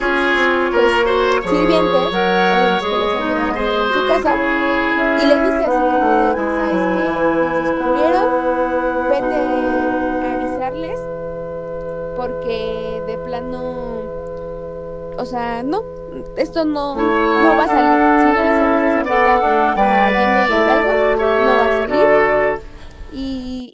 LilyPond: <<
  \new Staff \with { instrumentName = "flute" } { \time 4/4 \tempo 4 = 85 cis''2. fis''4 | dis''2 cis''4 e''4 | fis''4 gis''2 fis''4~ | fis''2. e''4~ |
e''1~ | e''1~ | e''8 fis''16 g''16 fis''4 e''4 fis''4 | g''8 fis''8 e''8 d''8 e''4 d''4 | }
  \new Staff \with { instrumentName = "oboe" } { \time 4/4 gis'4 ais'8 c''8 cis''2~ | cis''4 c''4 gis'2 | b'1~ | b'1~ |
b'1~ | b'1 | cis''4 a'2 d''8 d'8 | d''2 cis''4 a'4 | }
  \new Staff \with { instrumentName = "clarinet" } { \time 4/4 f'4. fis'8 gis'4 ais'4 | gis'8 dis'8 gis'8 fis'8 e'2 | dis'4 e'2.~ | e'4 dis'2 gis'4~ |
gis'1~ | gis'1 | e'4 d'4 e'4 a'4 | b'4 e'8 fis'8 g'4 fis'4 | }
  \new Staff \with { instrumentName = "bassoon" } { \time 4/4 cis'8 c'8 ais4 f4 fis4 | gis2 cis4 cis'4 | b8 a8 gis8 fis8 e4 b4~ | b4 b,2 e4~ |
e1~ | e1 | a4 d'4 cis'4 b8 a8 | g4 a2 d4 | }
>>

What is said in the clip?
sus, pues, sirvientes o de los que les ayudaban ahí en su casa y le dice así como de, ¿sabes qué? Nos descubrieron, vete avisarles porque de plano, o sea, no, esto no, no va a salir. Si no les avisas ahorita a Allende y a Hidalgo, no va a salir. Y,